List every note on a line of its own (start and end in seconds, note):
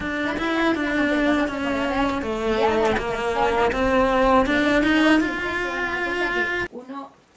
0.00 0.36 D4
0.38 0.75 E4
0.75 1.47 D4
1.47 2.22 C#4
2.22 2.96 A3
2.97 3.71 A#3
3.71 4.45 C4
4.46 4.83 D4
4.83 5.20 D#4
5.20 6.67 F4